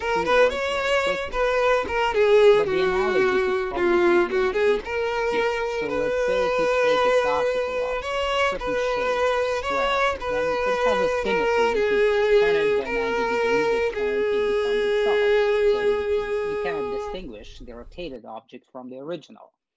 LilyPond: \new Staff \with { instrumentName = "violin" } { \time 4/4 \tempo 4 = 112 ais'8 b'8 cis''4. b'4 ais'8 | gis'4 fis'2 f'4 | fis'8 gis'8 ais'2 b'4~ | b'2. cis''4 |
b'2 cis''4 b'4~ | b'4 ais'4 gis'2 | ais'2 gis'2~ | gis'1 | }